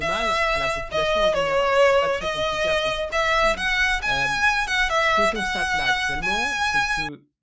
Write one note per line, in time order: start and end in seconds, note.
0.00 0.89 E5
0.91 1.34 D#5
1.34 2.20 C#5
2.20 3.09 D#5
3.12 3.56 E5
3.57 4.01 F#5
4.02 4.67 G#5
4.67 4.89 F#5
4.89 5.34 E5
5.35 6.21 F#5
6.21 7.09 G#5